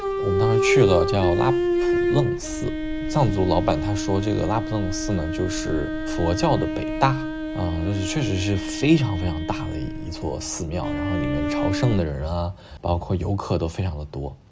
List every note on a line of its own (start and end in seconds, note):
0.00 1.19 G4
1.19 2.39 F4
2.42 10.82 D#4
10.82 11.99 D4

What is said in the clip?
我们当时去了叫拉普楞寺，藏族老板他说这个拉普楞寺呢就是佛教的北大。啊，就是确实是非常非常大的一座寺庙，然后里面朝圣的人啊，包括游客都非常的多。